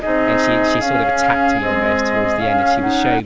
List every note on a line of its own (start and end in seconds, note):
0.00 0.79 C4
0.00 0.82 D#4
0.00 3.20 G#4
0.00 0.80 D#5
0.79 1.59 C#4
0.79 1.61 C#4
0.79 1.60 F5
1.61 2.40 G#3
1.61 2.39 C4
1.61 2.39 D#5
2.39 3.19 C#4
2.39 2.80 C#4
2.39 2.79 F5
2.80 3.20 D#4
2.80 3.20 F#5